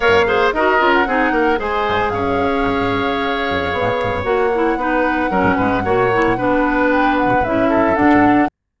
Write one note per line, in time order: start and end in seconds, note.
0.00 0.51 A#3
0.00 0.26 A#4
0.00 0.26 C#5
0.00 0.52 F5
0.26 0.53 G#4
0.26 0.54 C5
0.52 0.79 D#4
0.52 0.78 F#4
0.52 1.07 A#4
0.52 0.92 D#5
0.78 1.06 C#4
0.78 1.05 F4
0.92 1.59 F#5
1.06 1.31 C4
1.06 1.57 D#4
1.06 1.32 G#4
1.31 1.58 A#3
1.31 1.59 A#4
1.57 2.12 G#3
1.57 4.22 G#4
1.57 2.12 C5
1.57 2.10 G#5
2.10 3.71 C#4
2.10 4.78 C#5
2.10 4.22 F5
3.72 4.24 B3
4.23 4.76 A#3
4.23 4.49 F#4
4.23 6.89 F#5
4.55 4.78 E4
4.76 5.29 B3
4.76 5.30 D#4
4.76 5.30 B4
5.30 5.57 F#3
5.30 5.84 C#4
5.30 5.56 A#4
5.56 5.83 G#3
5.56 5.82 B4
5.83 6.37 A#3
5.83 6.11 F#4
5.83 6.37 C#5
6.13 6.37 E4
6.37 7.44 B3
6.37 7.43 D4
6.37 7.69 B4
6.89 7.16 G5
7.17 7.43 F#5
7.44 7.95 C#4
7.44 7.96 E4
7.44 7.95 E5
7.69 8.48 A4
7.95 8.48 D4
7.95 8.48 F#5